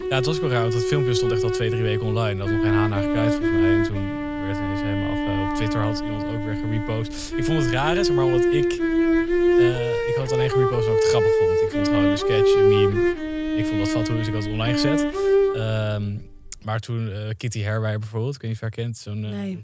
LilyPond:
\new Staff \with { instrumentName = "viola" } { \time 4/4 \tempo 4 = 123 fis'1~ | fis'4 e'4 d'4 e'4 | d'1~ | d'2. e'4 |
f'2 e'4 f'4 | ais'4 a'8 g'8 a'2 | d'4 g'4. f'8 dis'4~ | dis'2 d'4 g'4 | }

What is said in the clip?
Ja, het was ook wel raar. Want dat filmpje stond echt al twee, drie weken online. Dat had nog geen haan naar gekruid volgens mij. En toen werd ineens helemaal... op Twitter had iemand ook weer gerepost. Ik vond het raar, zeg maar, omdat ik... eh, ik had het alleen gerepost en ook het grappig vond. Ik vond het gewoon een sketch, een meme. Ik vond dat fatu, dus ik had het online gezet. Ehm, maar toen eh, Kitty Herwij bijvoorbeeld, ik weet niet of je haar kent, zo'n Nee.